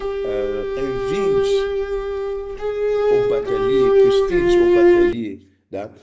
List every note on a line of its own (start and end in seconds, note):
0.00 2.56 G4
2.58 3.44 G#4
3.45 4.29 G4
4.29 5.13 F4